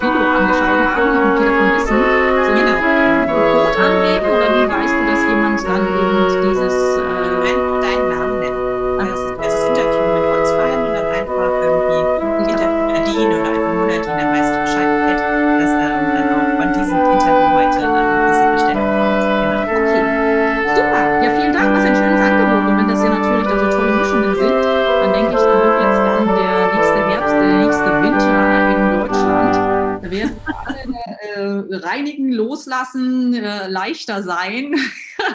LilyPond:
<<
  \new Staff \with { instrumentName = "flute" } { \time 4/4 \tempo 4 = 64 b'4 cis''4 dis''4 e''4 | dis''4 cis''2 dis''4~ | dis''2 e''2 | dis''4 e''4 cis''4 fis''4~ |
fis''2 g''4 fis''4 | e''2 fis''4 b'4 | d''2 e''4 c''4 | d''2 b'4 g'4 | }
  \new Staff \with { instrumentName = "oboe" } { \time 4/4 fis'4. gis'8 a'8 gis'4 cis''8~ | cis''8 c''8 gis'4 ais'4 b'4~ | b'1~ | b'2 a'2~ |
a'2 b'4 fis'4 | b'4 a'2 g'4~ | g'8 a'8 b'4 c''4 e'4 | a'4 g'8 fis'8 g'4 d'4 | }
  \new Staff \with { instrumentName = "clarinet" } { \time 4/4 dis'4 cis'4 fis'4 e'8 gis'8 | a'8 gis'16 fis'16 e'4 fis'2~ | fis'2 gis'2 | fis'4 e'2 d'4~ |
d'1~ | d'4 cis'4 d'2~ | d'4 g'2 a'4~ | a'4 d'2 b4 | }
  \new Staff \with { instrumentName = "bassoon" } { \time 4/4 b4 ais4 c'4 cis'8 e8 | fis8 gis8 cis4 fis4 b,4~ | b,2 e2 | b4 gis4 a4 d4 |
d'4 cis'4 b4 a4 | g4 a4 d4 g4~ | g2 c'8 b8 a8 g8 | fis8 e8 d4 g4 g,4 | }
>>